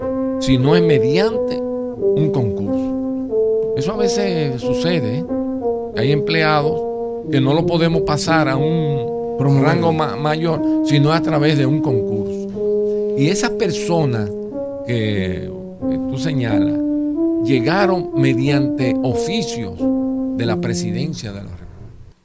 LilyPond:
\new Staff \with { instrumentName = "tuba" } { \time 4/4 \tempo 4 = 91 c'4 a4 b4 g4 | c'4 a4 ais4 b4 | c'8 ais8 gis4 ais4 dis8 f8 | g8 dis8 ais2. |
dis'2 g4 gis4~ | gis2 cis'4 fis4 | c'4 d'4 e'4 f'8 e'8 | d'8 c'8 ais4 c'4 f4 | }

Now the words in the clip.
si no es mediante un concurso. Eso a veces sucede, ¿eh? que hay empleados que no lo podemos pasar a un Promoverlo. rango ma- mayor, sino a través de un concurso. Y esas personas que eh, tú señalas llegaron mediante oficios de la presidencia de la República.